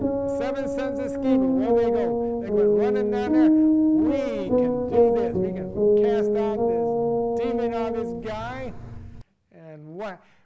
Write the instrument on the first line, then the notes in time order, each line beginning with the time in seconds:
tuba
0.00 C#4
1.23 C4
1.64 A#3
2.47 G#3
3.26 D#4
4.05 C#4
4.49 B3
4.91 A#3
5.33 F#3
5.75 G#3
6.56 A#3